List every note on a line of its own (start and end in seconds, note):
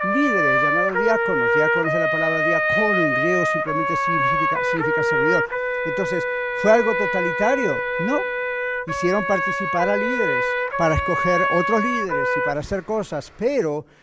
0.00 0.91 D5
0.94 1.84 A#4
1.84 3.66 D#5
3.66 4.55 C#5
4.55 4.77 B4
4.79 5.47 A#4
5.50 8.88 B4
8.88 9.78 C#5
9.78 10.69 B4
10.71 12.07 C#5
12.09 12.55 B4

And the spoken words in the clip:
líderes llamados diáconos. Diáconos de la palabra diácono en griego simplemente significa, significa servidor. Entonces, ¿fue algo totalitario? No. Hicieron participar a líderes para escoger otros líderes y para hacer cosas, pero